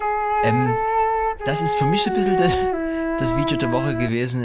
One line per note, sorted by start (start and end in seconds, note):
0.00 0.66 G#4
0.66 1.34 A4
1.40 2.04 G#4
2.04 2.72 F#4
2.72 4.08 E4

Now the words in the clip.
Ähm, das ist für mich so ein bisschen de, das Video der Woche gewesen.